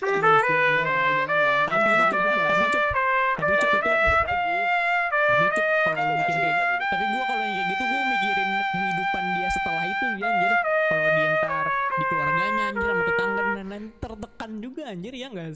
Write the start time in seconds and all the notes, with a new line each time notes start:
0.02 G4
0.21 A4
0.42 B4
0.84 C5
1.27 D5
1.70 E5
2.12 D5
2.94 C5
3.41 D5
3.82 E5
4.27 F5
5.11 D5
5.51 D#5
5.96 F5
6.80 G5
10.21 F5
10.63 D#5
11.47 C#5
11.90 C5
12.75 A#4